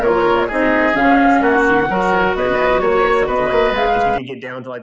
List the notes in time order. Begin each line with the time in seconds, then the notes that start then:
0.00 A#3 F4 A#4 C#5
0.47 C4 D#4 G#4 D#5
0.93 C#4 F5
1.41 A#3 F#4 F#5
1.89 F#3 F#4 A#4
2.34 B3 B4 D#5
2.79 A#3 C#5
3.26 B3 B4 D#5
3.51 A#3
3.71 G#3 G#4 F5